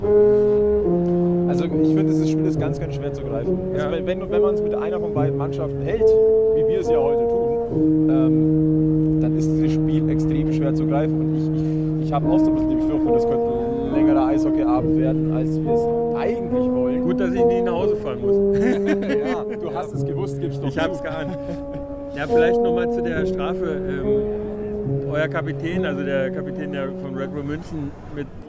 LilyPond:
\new Staff \with { instrumentName = "tuba" } { \time 4/4 \tempo 4 = 70 gis4 f4 dis4 cis4 | fis4 gis4 cis4 a4 | ais4 dis2.~ | dis2~ dis16 dis'4 ais8.~ |
ais16 dis'4 dis4 ais4 b8.~ | b16 ais8 gis8 g4 gis4 cis8.~ | cis16 cis'4.~ cis'16 ais4 fis4 | gis4 cis4 fis2 | }